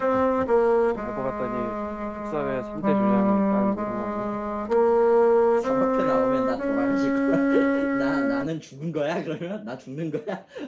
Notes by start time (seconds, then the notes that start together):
0.00 C4
0.47 A#3
0.95 G#3
2.81 G3
3.75 G#3
4.68 A#3
5.62 C4
6.57 C#4